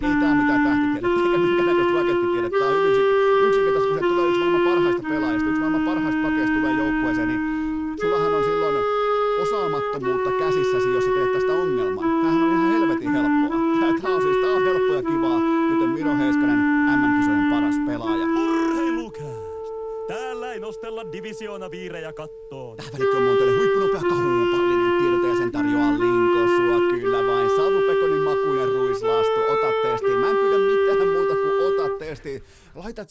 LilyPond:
\new Staff \with { instrumentName = "clarinet" } { \time 4/4 \tempo 4 = 60 d'4 f'4. g'4. | f'4 dis'2. | gis'2 fis'2 | e'4 d'8 e'8 fis'4 e'4 |
d'2 e'4 a'4~ | a'2. g'4 | f'4. d'8 f'4 g'4~ | g'4 a'4 g'2 | }